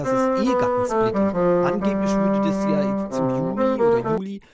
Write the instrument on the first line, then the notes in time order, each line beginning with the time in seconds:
bassoon
0.04 C4
0.45 B3
0.88 A3
1.13 G3
1.33 F3
1.80 G3
3.09 C3
3.56 C4
3.77 A#3
4.03 A3